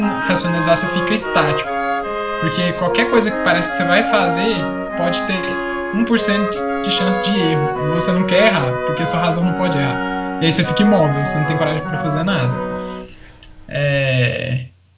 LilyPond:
<<
  \new Staff \with { instrumentName = "flute" } { \time 4/4 \tempo 4 = 147 gis'8 ais'8 c''4 cis''4 dis''4 | f''4 dis''2 cis''4 | dis''4 f''2 dis''4~ | dis''4 cis''2 dis''4 |
f''2 fis''4 dis''4 | cis''4 dis''4 f''4 fis''4~ | fis''2 dis''2 | cis''2 b'2 | }
  \new Staff \with { instrumentName = "oboe" } { \time 4/4 dis'4 gis'2 ais'8 c''8 | cis''4 c''2 ais'4 | gis'2 ais'2 | gis'2. c''4 |
cis''2. b'4 | ais'4 b'2 ais'4~ | ais'2 fis'4 gis'4~ | gis'4 fis'8 e'8 dis'2 | }
  \new Staff \with { instrumentName = "clarinet" } { \time 4/4 c'8 cis'8 dis'4 f'4 fis'4 | gis'2. f'4 | dis'4 cis'2. | c'4 f'2 gis'4~ |
gis'2 fis'2~ | fis'2 gis'4 cis'4~ | cis'2 b2~ | b4 ais4 fis2 | }
  \new Staff \with { instrumentName = "bassoon" } { \time 4/4 gis2 f4 dis4 | cis4 gis2 ais4 | c'4 cis'4 ais4 fis4 | gis4 cis2 gis4 |
cis'4 b4 ais4 b4 | fis4 b4 gis4 fis4~ | fis2 b8 ais8 gis8 fis8 | e4 fis4 b,2 | }
>>